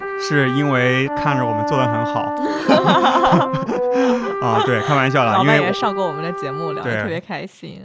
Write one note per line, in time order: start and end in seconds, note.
0.00 1.04 G4
1.05 2.63 D4
2.63 3.68 C4
3.69 4.21 B3
4.21 6.84 G4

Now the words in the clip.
是因为看着我们做的很好啊，对，开玩笑了，老板因为也上过我们的节目，聊得特别开心。